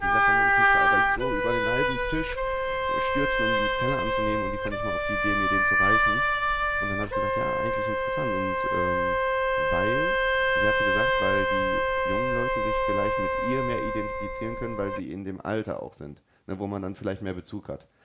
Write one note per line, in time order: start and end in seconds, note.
0.00 1.18 G4
1.19 2.35 B4
2.35 4.71 C5
4.71 7.06 D5
7.11 15.00 C5